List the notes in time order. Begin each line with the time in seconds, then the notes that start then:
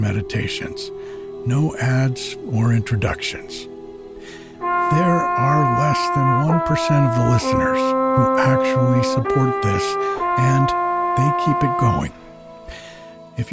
0.00 G4
4.61 F4
6.50 E4
7.41 C4
9.24 G4
10.19 F4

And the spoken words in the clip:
meditations, no ads or introductions. There are less than 1% of the listeners who actually support this, and they keep it going. If